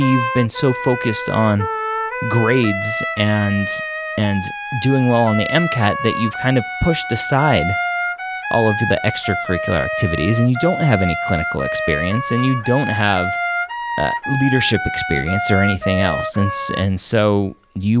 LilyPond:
\new Staff \with { instrumentName = "trumpet" } { \time 4/4 \tempo 4 = 114 c''4 b'2 a'4 | b'4 e''4 dis''2 | gis''2 e''4 cis''4 | fis''2 f''4. fis''8 |
gis''4 fis''8 f''8 dis''2 | f''2 dis''4 cis''4 | gis''4 f''4 ais''4 gis''4 | fis''4 f''4 dis''4 cis''4 | }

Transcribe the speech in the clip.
you've been so focused on grades and and doing well on the MCAT that you've kind of pushed aside all of the extracurricular activities and you don't have any clinical experience and you don't have uh, leadership experience or anything else. And and so you